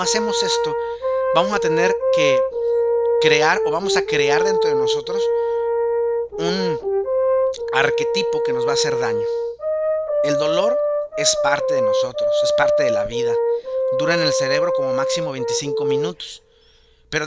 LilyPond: \new Staff \with { instrumentName = "horn" } { \time 4/4 \tempo 4 = 119 ais'2 c''4 ais'4 | c''4 ais'2 a'8 g'8 | a'2 ais'2~ | ais'8 gis'8 ais'8 g'8 c''4 ais'4~ |
ais'2. dis''4 | d''2 dis''8 d''8 c''4 | d''2 ais'4 c''4~ | c''2~ c''8 ais'8 a'4 | }